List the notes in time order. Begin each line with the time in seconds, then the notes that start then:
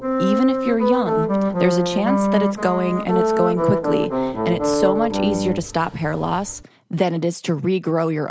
0.00 C4
0.78 B3
1.04 A3
1.27 G3
1.52 F3
2.03 G3
2.55 G#3
3.07 A3
3.55 E3
3.82 D3
4.09 C3
4.33 A2
4.58 D3
5.10 G2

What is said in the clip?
Even if you're young, there's a chance that it's going and it's going quickly. And it's so much easier to stop hair loss than it is to regrow your